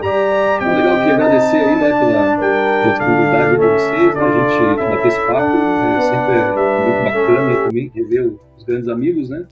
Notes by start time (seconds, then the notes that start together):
0.00 G3 G4 D5 A#5
0.60 C4 D#5 G5
1.20 D#4 A5
1.79 D4 D5
2.38 G3 A#4 G5
2.97 D3 A4 F5
3.56 A3 C#4 E5
4.14 D4 F4 D5
4.76 C#4 E4 E5
5.35 D4 F#5
5.96 B3 B4
6.55 G3 E5
7.11 A3 C#4 A4
7.47 G4